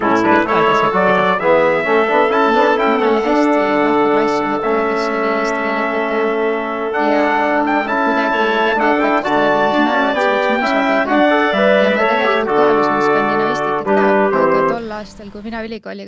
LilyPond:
<<
  \new Staff \with { instrumentName = "trumpet" } { \time 4/4 \tempo 4 = 130 a'8 b'8 cis''4 d''4 e''4~ | e''4 a''4 g''8 fis''4.~ | fis''2 e''2~ | e''2. fis''4~ |
fis''8 g''8 a''2 fis''8 g''8 | a''2 g''2 | fis''4 e''2 d''4~ | d''2 b'4 c''4 | }
  \new Staff \with { instrumentName = "clarinet" } { \time 4/4 e'4 a'2 gis'4 | a'1~ | a'1~ | a'1~ |
a'2 cis''4 a'4 | d''2. e''4 | d''2 cis''4 a'4~ | a'2 g'2 | }
  \new Staff \with { instrumentName = "trombone" } { \time 4/4 cis'8 d'8 e'4 fis'4 b4 | cis'8 d'8 e'8 d'8 e'8 cis'8 d'4~ | d'2 cis'2~ | cis'2. d'4~ |
d'4 e'2 d'8 e'8 | fis'2 g'4 e'4 | fis'8 a'8 b'4 a'8 g'8 fis'4~ | fis'2 d'4 c'4 | }
  \new Staff \with { instrumentName = "bassoon" } { \time 4/4 a,4 a8 gis8 fis4 e4 | a8 b8 cis'8 b8 cis'8 a8 d'4 | d2 a2~ | a2. d'4~ |
d'4 cis'4 a4 d'4 | d4 d'8 cis'8 b4 cis'4 | d'4 g4 a4 d4~ | d2 g4 e4 | }
>>